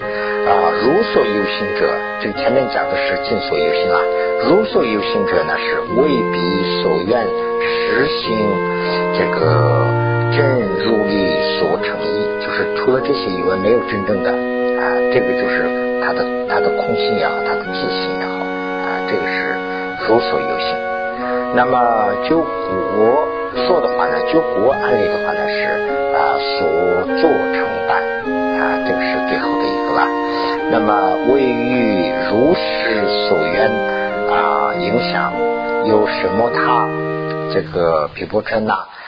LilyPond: <<
  \new Staff \with { instrumentName = "trumpet" } { \time 4/4 \tempo 4 = 51 dis''2 f''2 | cis''4 c''4 cis''4 c''4 | ais'4 dis''4 b'4 cis''4 | dis''2 f''4 fis''4~ |
fis''2 dis''4 cis''4 | dis''4 gis''4 f''4 g''4 | gis''4 ais''4 g''2 | f''8 g''8 f''4. dis''4. | }
  \new Staff \with { instrumentName = "horn" } { \time 4/4 c''2 cis''4 c''4 | ais'4 a'4 ais'4 a'4 | f'4 ais'4 gis'4 fis'4~ | fis'2 gis'4 ais'4~ |
ais'4 cis''4 b'4 ais'4 | b'4 dis''4 cis''2 | dis''4 ais'2 c''4~ | c''2 ais'2 | }
  \new Staff \with { instrumentName = "trombone" } { \time 4/4 gis'2. f'4~ | f'2.~ f'8 dis'8 | d'4 dis'2 cis'4 | b2. cis'4~ |
cis'4 fis'2 e'4 | fis'4 gis'2 ais'4 | gis'8 fis'8 f'4 dis'2~ | dis'2 d'4 g'4 | }
  \new Staff \with { instrumentName = "tuba" } { \time 4/4 gis2 cis'4 a4 | ais4 f4 ais4 f4 | ais,4 g4 gis4 ais4 | b2 gis4 fis4~ |
fis4 ais4 b4 cis'4 | b8 ais8 gis4 cis'4 c'8 ais8 | c'4 d'4 dis'8 d'8 c'8 ais8 | gis8 g8 gis8 f8 ais4 dis4 | }
>>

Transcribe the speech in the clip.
啊。如所有心者，这个前面讲的是尽所有心了。如所有心者呢，是未必所愿实行这个。真如力所成意，就是除了这些以外没有真正的啊，这个就是他的他的空性也好，他的自信也好啊，这个是如所有心。那么就国说的话呢，就国案例的话呢是啊所做成办啊，这个是最后的一个了。那么位于如是所愿啊影响有什么？他这个比波真呐。